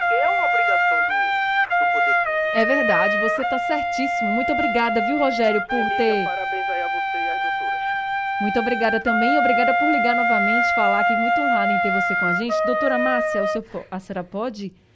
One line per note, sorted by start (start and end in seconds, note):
0.00 1.10 F5
1.10 1.66 G5
1.70 2.25 F5
2.25 3.39 D#5
3.41 5.68 F5
5.69 9.05 G5
9.05 12.45 F5
12.48 13.62 D#5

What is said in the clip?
Que é uma obrigação do, do poder público. É verdade, você está certíssimo. Muito obrigada, viu, Rogério, por amiga, ter. Parabéns aí a você e às doutoras. Muito obrigada também e obrigada por ligar novamente, falar que muito honrada em ter você com a gente. Doutora Márcia, o seu, a senhora pode